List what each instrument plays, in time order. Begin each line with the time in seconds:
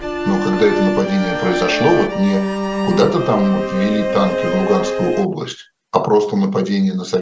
0.00 cello D4, viola F4, violin D5 A5
1.03 cello A#3, viola D4, violin G5
1.58 cello A3
2.10 cello G3, viola G4, violin A#5
3.11 cello C4, violin C5
3.18 violin D#5
4.19 viola G#4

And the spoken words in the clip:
Но когда это нападение произошло, вот не куда-то там ввели танки в Луганскую область, а просто нападение на,